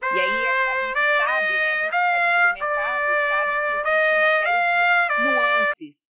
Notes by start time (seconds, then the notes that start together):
0.02 C5
0.95 D5
1.26 D#5
1.91 F5
2.60 D5
3.84 D#5
4.45 F5
5.09 D5